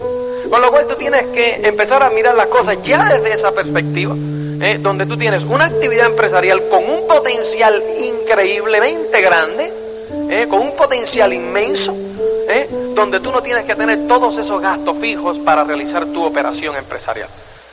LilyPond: \new Staff \with { instrumentName = "tuba" } { \time 4/4 \tempo 4 = 116 b4 ais4 b4 gis4 | a4 fis8 d8 a4 d4~ | d2. a4~ | a1~ |
a2.~ a8 d'8~ | d'8 cis'4 b4 g4 a8~ | a8 b4 cis'4 d'4.~ | d'1 | }